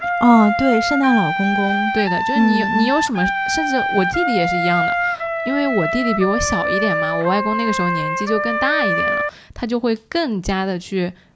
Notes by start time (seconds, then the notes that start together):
0.00 F5
1.03 G5
2.05 A5
3.14 G5
4.13 F5
5.19 E5
6.19 D5
7.24 C5
8.26 D5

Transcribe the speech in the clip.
哦，对，圣诞老公公。对的，就是你你有什么，甚至我弟弟也是一样的。因为我弟弟比我小一点嘛，我外公那个时候年纪就更大一点了，他就会更加的去